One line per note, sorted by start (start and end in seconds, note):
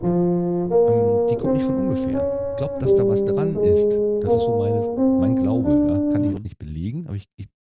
0.02 0.69 F3
0.69 1.40 A#3
1.44 2.12 C4
2.12 2.83 C#4
2.84 3.54 G3
3.54 4.25 G#3
4.26 4.96 A#3
4.96 5.63 C4
5.63 6.34 D4